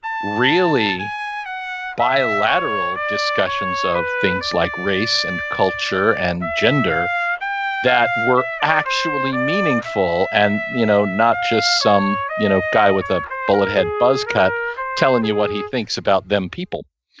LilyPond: \new Staff \with { instrumentName = "trumpet" } { \time 4/4 \tempo 4 = 122 a''2 gis''4 fis''4 | e''4 cis''4 d''4 cis''4 | b'4 d''2.~ | d''4 e''4 f''4 g''4 |
f''4 e''8 d''8 c''4 d''4 | e''2. f''4 | cis''4 dis''4. cis''8 c''8 ais'8 | gis'4 ais'4 c''4 gis'4 | }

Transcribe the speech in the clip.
really bilateral discussions of things like race and culture and gender that were actually meaningful and you know not just some you know guy with a bullet head buzz cut telling you what he thinks about them people.